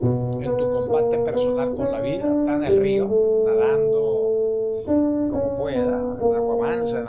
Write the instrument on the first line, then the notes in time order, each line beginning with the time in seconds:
tuba
0.01 B2
0.45 B3
0.88 A#3
1.32 B3
1.79 C#4
2.21 D4
2.67 G3
3.08 A3
4.87 D4
5.33 C#4
5.74 B3
6.19 A#3